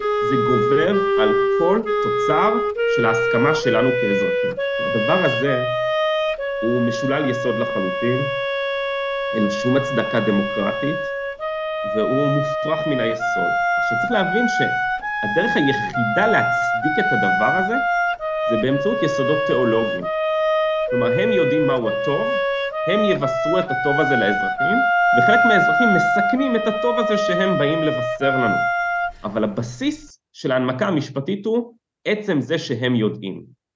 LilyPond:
\new Staff \with { instrumentName = "clarinet" } { \time 4/4 \tempo 4 = 66 gis'4 g'4 gis'4 ais'4 | b'4 cis''4 dis''4 cis''4~ | cis''1~ | cis''8 dis''2 f''4 fis''8~ |
fis''8 gis''4 f''4 fis''4 f''8 | dis''8 cis''4. dis''4 b'4 | cis''4 dis''8 e''8 fis''4 f''4~ | f''4 dis''2 f''4 | }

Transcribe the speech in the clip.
זה גובר על כל תוצר של ההסכמה שלנו כאזרחים. הדבר הזה הוא משולל יסוד לחלוטין, אין לו שום הצדקה דמוקרטית, והוא מופרך מן היסוד. עכשיו צריך להבין שהדרך היחידה להצדיק את הדבר הזה, זה באמצעות יסודות תיאולוגיים. כלומר הם יודעים מהו הטוב, הם יבשרו את הטוב הזה לאזרחים, וחלק מהאזרחים מסכנים את הטוב הזה שהם באים לבשר לנו. אבל הבסיס של ההנמקה המשפטית הוא עצם זה שהם יודעים.